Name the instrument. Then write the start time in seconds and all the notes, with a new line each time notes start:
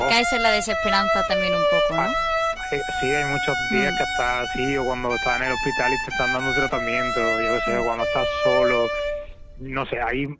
violin
0.00 F5
0.68 E5
1.29 D5
1.91 E5
2.55 F#5
5.09 G5
5.44 A5
6.10 G5
6.38 F#5
6.71 E5
7.98 D5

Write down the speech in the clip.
Caes en la desesperanza también un poco, ¿no? Eh, Sí, hay muchos días Mm. que estás así, o cuando estás en el hospital y te están dando tratamiento, yo qué sé, Mm. cuando estás solo. No sé, hay